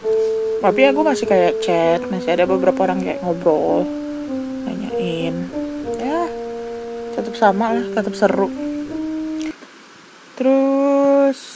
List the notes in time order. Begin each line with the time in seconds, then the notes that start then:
0.01 A3
0.61 G#3
1.23 A3
1.82 B3
2.45 C4
3.05 C#4
3.67 D4
4.27 C4
4.89 A#3
5.18 C4
5.52 D4
5.84 A#3
7.67 G3
8.27 C4
8.55 D4
8.89 D#4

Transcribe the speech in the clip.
Tapi ya gue masih kayak chat masih ada beberapa orang kayak ngobrol nanyain. Ya tetap sama lah tetap seru. Terus